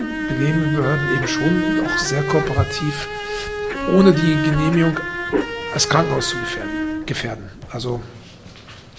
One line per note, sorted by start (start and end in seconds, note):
0.00 0.82 D#4
0.82 1.23 F4
1.25 1.85 D#4
1.85 2.05 F4
2.05 2.46 G4
2.47 3.71 G#4
3.73 4.13 C#4
4.13 4.53 D#4
4.53 4.74 C#4
4.75 4.94 D#4
4.94 5.35 F4
5.41 5.78 A#4
5.78 6.19 G#4
6.19 6.60 F4
6.60 7.02 D#4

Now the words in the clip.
Behörden eben schon auch sehr kooperativ, ohne die Genehmigung als Krankenhaus zu gefährden. Also